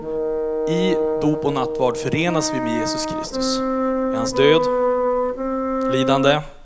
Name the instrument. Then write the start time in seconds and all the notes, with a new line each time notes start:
bassoon
0.00 D#3
2.25 D#4
3.31 C4
4.31 B3
5.36 C4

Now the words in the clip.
I dop och nattvard förenas vi med Jesus Kristus, med hans död, lidande